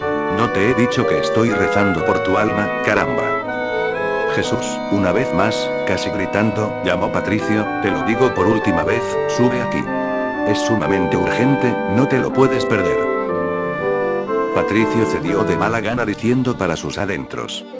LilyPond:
<<
  \new Staff \with { instrumentName = "trumpet" } { \time 4/4 \tempo 4 = 122 d''2. f''4 | fis''4 dis''4 e''4 fis''4 | gis''4 fis''2.~ | fis''2. g''4~ |
g''4 a''4 ais''2 | a''2 g''2~ | g''4 e''2 d''4~ | d''4 c''2 b'4 | }
  \new Staff \with { instrumentName = "horn" } { \time 4/4 a'4 b'4 cis''4 b'4 | cis''4 b'4 gis'4 b'4~ | b'1~ | b'1 |
e''8 d''8 c''8 d''2~ d''8 | dis''4 d''4 b'2~ | b'4 g'4 a'2 | g'8 f'8 e'4 fis'4 gis'4 | }
  \new Staff \with { instrumentName = "trombone" } { \time 4/4 fis'2 g'4 gis'4 | fis'2 e'4 dis'4 | e'4 dis'2.~ | dis'2. g'8 fis'8 |
e'16 fis'16 g'4 fis'8 g'2~ | g'4 fis'4 d'2~ | d'4 c'2. | b4 c'8 b8 a4 e'4 | }
  \new Staff \with { instrumentName = "tuba" } { \time 4/4 d'4 b4 ais4 gis4 | ais4 b4 cis'4 b8 a8 | gis8 a8 b2.~ | b2. e'8 d'8 |
c'8 b8 a8 d'8 g8 a8 g4 | c'4 d'4 g2~ | g4 c'8 b8 a8 g8 f4 | g4 a4 dis4 e4 | }
>>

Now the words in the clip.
No te he dicho que estoy rezando por tu alma, caramba. Jesús, una vez más, casi gritando, llamó Patricio, te lo digo por última vez, sube aquí. Es sumamente urgente, no te lo puedes perder. Patricio cedió de mala gana diciendo para sus adentros.